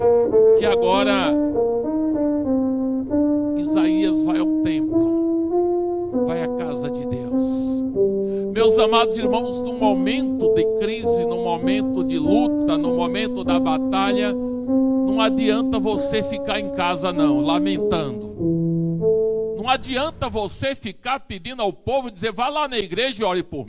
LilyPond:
\new Staff \with { instrumentName = "tuba" } { \time 4/4 \tempo 4 = 98 ais8 a8 ais8 c'8 d'8 ais8 dis'8 d'8 | c'4 d'4 dis'2 | e'4 f'4 b2 | c'4 g4 a4 b4 |
c'4 a4 ais4 c'4 | d'4 b4 c'4 b4 | c'2 cis'2 | d'4 gis4 e4 a4 | }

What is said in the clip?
que agora Isaías vai ao templo, vai à casa de Deus. Meus amados irmãos, no momento de crise, no momento de luta, no momento da batalha, não adianta você ficar em casa, não, lamentando. Não adianta você ficar pedindo ao povo dizer, vá lá na igreja e ore por